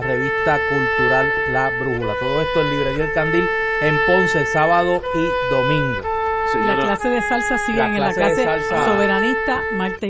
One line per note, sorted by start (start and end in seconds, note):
0.00 2.00 A4
2.00 2.99 B4
2.99 4.99 A4
5.02 6.02 B4
6.03 6.99 A4
6.99 7.99 G#4
8.00 9.99 A4